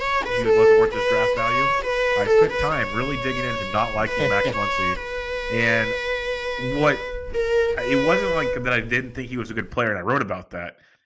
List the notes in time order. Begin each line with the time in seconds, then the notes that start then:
0.00 C#5
0.25 B4
0.44 A4
0.91 B4
1.37 C#5
1.82 B4
2.26 A4
2.49 B4
2.71 C#5
4.06 B4
4.53 C#5
4.96 B4
7.33 A#4
7.77 B4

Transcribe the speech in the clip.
He wasn't worth his draft value. I spent time really digging into not liking Max Muncy, and what it wasn't like that. I didn't think he was a good player, and I wrote about that.